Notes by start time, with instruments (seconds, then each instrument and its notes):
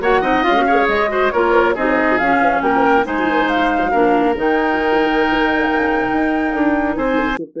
0.00 bassoon A#3, clarinet F#4, oboe C#5, flute F#5
0.21 bassoon C4, clarinet D#4, oboe D#5
0.43 bassoon C#4, clarinet F4, flute F5
0.56 clarinet F#4
0.66 clarinet G#4, oboe C#5
0.88 bassoon G#3, flute D#5
1.08 clarinet F#4, oboe C5
1.30 bassoon A#3, clarinet F4, oboe A#4, flute C#5
1.74 bassoon C4, clarinet D#4, oboe G#4, flute D#5
2.18 bassoon C#4, clarinet C#4, flute F5
2.61 bassoon A#3, oboe A#4, flute G5
3.03 bassoon G#3, clarinet D#4, oboe C5, flute G#5
3.48 flute F5
3.90 bassoon A#3, clarinet D4, oboe A#4
4.36 bassoon D#3, clarinet D#4, flute G5
6.12 bassoon D#4
6.54 bassoon D4
6.96 bassoon C4, oboe C5, flute G#5